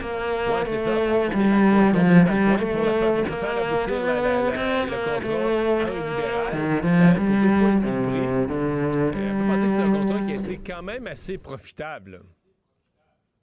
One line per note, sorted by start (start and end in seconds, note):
0.00 0.65 A#3
0.65 1.30 A3
1.33 1.94 G3
1.94 2.27 F3
2.28 2.58 G3
2.58 3.24 A3
3.28 3.89 A#3
3.89 4.54 B3
4.55 4.88 C4
4.88 5.21 A#3
5.23 5.87 A3
5.87 6.52 A#3
6.52 6.82 D#3
6.82 7.15 F3
7.17 7.83 G3
7.83 8.48 C3
8.48 9.13 D3
9.13 10.43 G3